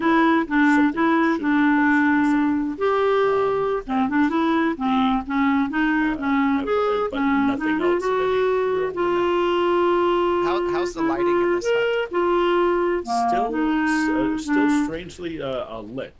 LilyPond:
\new Staff \with { instrumentName = "clarinet" } { \time 4/4 \tempo 4 = 129 e'4 d'4 e'4 d'4~ | d'2 g'2~ | g'16 c'8 d'8 e'4 c'4 cis'8.~ | cis'16 dis'4 cis'4 gis'4 cis'8.~ |
cis'16 dis'8 f'8 fis'2 f'8.~ | f'2.~ f'8 e'8 | f'4 ais'4 f'2 | ais4 dis'2 d'4 | }